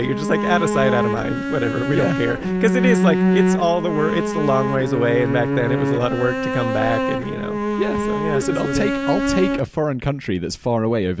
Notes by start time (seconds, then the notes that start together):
0.00 G#3
1.17 C#4
2.43 F#3
3.59 G#3
4.81 C#3
6.01 C4
7.22 G#3
8.41 C#4